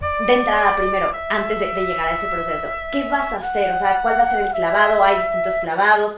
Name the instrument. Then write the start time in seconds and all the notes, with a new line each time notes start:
flute
0.01 D5
1.12 E5
3.40 F#5
4.52 E5